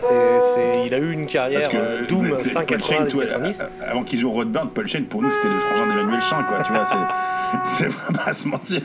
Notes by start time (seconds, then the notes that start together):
0.01 B3
0.87 F#4
5.21 G#4
6.09 F#4